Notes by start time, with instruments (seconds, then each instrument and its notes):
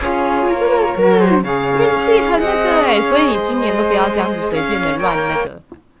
0.01 cello C#4, saxophone F4, flute G#4, violin C#5
0.46 cello A#3, flute A#4
0.96 cello F#3, saxophone F#4
1.18 flute C5
1.43 cello C#3, saxophone G#4, flute C#5, violin F5
1.89 cello C#4
2.38 cello C4, flute D#5, violin F#5
2.84 cello C#4, flute C#5, violin F5
3.13 violin D#5
3.32 cello G#3, flute C5
4.52 cello C#4, flute C#5, violin F5
4.98 cello A#3, saxophone A#4, violin G5